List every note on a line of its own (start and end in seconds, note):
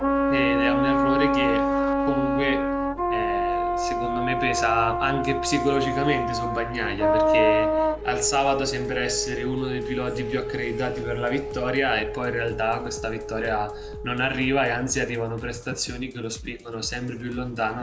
0.00 2.96 C#4
2.96 6.96 F4
7.00 7.97 D#4
7.97 14.96 G#4